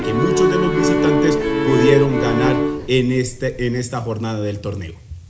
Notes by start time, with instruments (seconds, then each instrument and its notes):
0.00 cello D3, viola A3, violin F#4
0.72 violin D4
1.39 cello C#3, violin E4 A4
2.09 cello D3, violin D4 F#4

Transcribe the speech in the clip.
que muchos de los visitantes pudieron ganar en, este, en esta jornada del torneo.